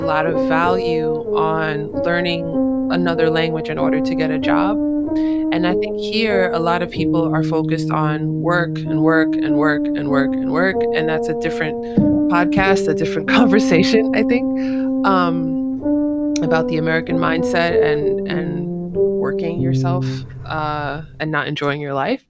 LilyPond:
\new Staff \with { instrumentName = "tuba" } { \time 4/4 \tempo 4 = 95 cis'8 c'8 ais4 gis4 cis'4 | c'4 ais4 c'4 d'4 | dis'4 gis4 ais4 dis4~ | dis2 dis'4 d'4 |
c'4 ais2 d'4 | g4 c'2.~ | c'4 d'4 b4 c'8 b8 | a8 g8 f4 g4 c4 | }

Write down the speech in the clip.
lot of value on learning another language in order to get a job. And I think here a lot of people are focused on work and work and work and work and work. And that's a different podcast, a different conversation, I think. Um, about the American mindset and and working yourself uh, and not enjoying your life.